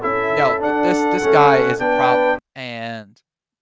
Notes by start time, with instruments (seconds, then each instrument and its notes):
0.00 tuba C#4, trombone E4, horn A4, trumpet E5
0.60 trombone D4, tuba D4, trumpet F#5
1.22 tuba A3, trombone C#4
1.79 tuba B3, trombone D4, horn B4, trumpet G5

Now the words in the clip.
no, this this guy is a problem, and